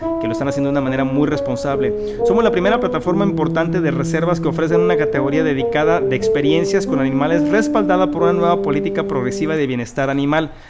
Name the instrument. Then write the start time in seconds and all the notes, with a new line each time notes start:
tuba
0.00 E4
0.43 C#4
0.85 C4
1.31 C#4
1.71 G#3
2.18 A#3
2.61 B3
3.04 E3
4.69 A3
5.14 D4
5.31 C4
5.58 A#3
5.79 A3
5.97 G3
6.20 A3
6.42 G3
6.86 C4
7.29 D4
8.17 G3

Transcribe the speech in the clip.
que lo están haciendo de una manera muy responsable. Somos la primera plataforma importante de reservas que ofrecen una categoría dedicada de experiencias con animales respaldada por una nueva política progresiva de bienestar animal,